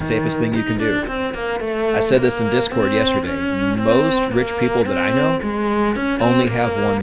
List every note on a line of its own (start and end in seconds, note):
0.00 0.53 D#3
0.55 0.79 D#4
0.79 1.06 D4
1.07 1.34 C4
1.34 1.60 A#3
1.60 2.14 A3
2.17 2.70 A#3
2.70 3.24 C4
3.25 3.77 C#4
3.77 4.31 C4
4.31 4.85 A#3
4.85 5.39 C4
5.42 5.95 G#3
5.95 6.20 C#4
6.20 6.47 C4
6.47 7.01 A#3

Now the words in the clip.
safest thing you can do. I said this in Discord yesterday. Most rich people that I know only have one